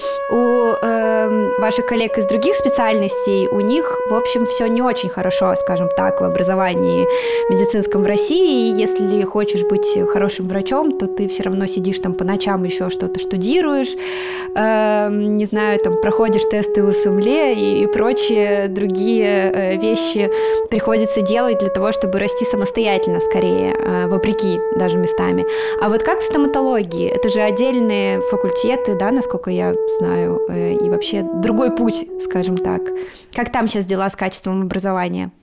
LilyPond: \new Staff \with { instrumentName = "horn" } { \time 4/4 \tempo 4 = 58 cis''4 b'4 cis''4 b'4~ | b'4 cis''4. b'8 ais'8 gis'8 | fis'4 gis'4 fis'2~ | fis'2. a'4 |
gis'2 fis'4 e'8 a'8 | cis''4. b'8 a'2~ | a'2 b'2~ | b'8 a'4 gis'8 e'4 fis'4 | }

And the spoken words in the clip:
у э, ваших коллег из других специальностей, у них, в общем, все не очень хорошо, скажем так, в образовании медицинском в России. И если хочешь быть хорошим врачом, то ты все равно сидишь там по ночам еще что-то штудируешь, э, не знаю, там проходишь тесты у СМЛЕ и, и прочие другие э, вещи приходится делать для того, чтобы расти самостоятельно скорее, э, вопреки даже местами. А вот как в стоматологии? Это же отдельные факультеты, да, насколько я знаю, э, и вообще другой путь, скажем так. Как там сейчас дела с качеством образования?